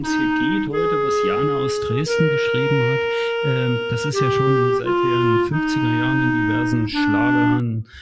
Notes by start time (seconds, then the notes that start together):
0.02 D#4
0.70 G#4
2.06 A#4
4.13 G4
4.83 F4
5.50 D#4
6.92 D4